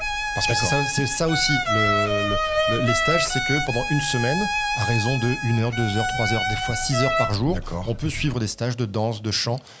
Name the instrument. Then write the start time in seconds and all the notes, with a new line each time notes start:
violin
0.00 G#5
1.28 F#5
1.65 E5
2.06 D#5
2.85 E5
3.29 F#5
3.67 G#5
5.71 F#5
6.92 E5